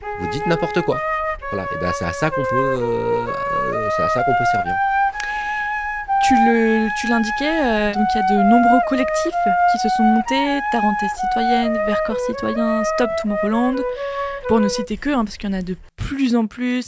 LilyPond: \new Staff \with { instrumentName = "flute" } { \time 4/4 \tempo 4 = 129 gis'2 dis''4 cis''4~ | cis''4 c''4 ais'4 cis''4 | dis''4 f''4 g''4 gis''4~ | gis''4 g''4 gis''2~ |
gis''4 fis''4 f''4 dis''4 | f''4 fis''4 ais''8 gis''4. | fis''4 dis''4 b'8 cis''8 dis''4 | e''8 dis''8 cis''8 b'8 cis''4 b'4 | }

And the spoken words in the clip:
vous dites n'importe quoi. Voilà, et ben c'est à ça qu'on peut, euh, euh, c'est à ça qu'on peut servir. Tu le, tu l'indiquais, euh, donc il y a de nombreux collectifs qui se sont montés, Tarentaise citoyenne, Vercors citoyen, Stop Tomorrowland, pour ne citer que, hein, parce qu'il y en a de plus en plus.